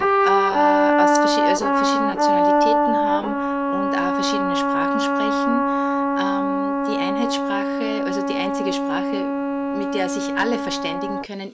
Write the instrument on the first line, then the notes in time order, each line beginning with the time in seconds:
trombone
0.00 G4
0.53 D4
1.62 C#4
2.15 D4
3.24 C#4